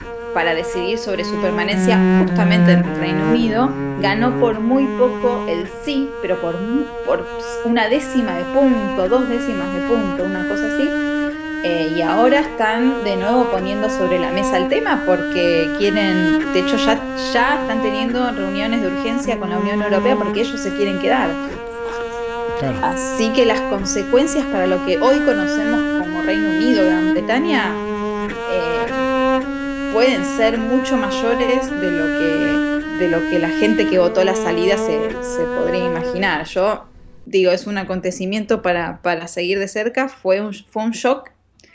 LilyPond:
\new Staff \with { instrumentName = "cello" } { \time 4/4 \tempo 4 = 53 ais4 gis8 fis8 f8 dis8 cis4 | gis4 ais2 c'4 | cis'4 d'4 dis'4 ais4 | c'4 d'4 dis'8 cis'8 c'4 |
cis'4 gis4 cis'4 ais4 | c'4 cis'4 d'4 dis'4 | gis4 ais8 c'8 cis'4 c'4 | d'4 dis'4 a4 b4 | }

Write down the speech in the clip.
para decidir sobre su permanencia justamente en el Reino Unido. Ganó por muy poco el sí, pero por, por una décima de punto, dos décimas de punto, una cosa así. Eh, y ahora están de nuevo poniendo sobre la mesa el tema porque quieren, de hecho ya, ya están teniendo reuniones de urgencia con la Unión Europea porque ellos se quieren quedar. Claro. Así que las consecuencias para lo que hoy conocemos como Reino Unido, Gran Bretaña, eh, pueden ser mucho mayores de lo que, de lo que la gente que votó la salida se, se podría imaginar. Yo digo, es un acontecimiento para, para seguir de cerca, fue un, fue shock